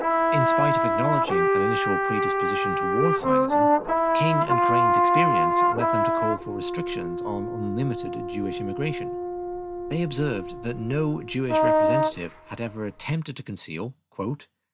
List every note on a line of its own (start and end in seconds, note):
0.00 1.28 E4
1.29 3.21 G4
3.21 3.48 C4
3.48 3.80 D4
3.87 4.48 E4
4.48 5.76 F4
5.79 6.39 E4
6.39 11.49 F4
11.49 12.13 D#4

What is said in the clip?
In spite of acknowledging an initial predisposition towards Zionism, King and Crane's experience led them to call for restrictions on unlimited Jewish immigration. They observed that no Jewish representative had ever attempted to conceal, quote,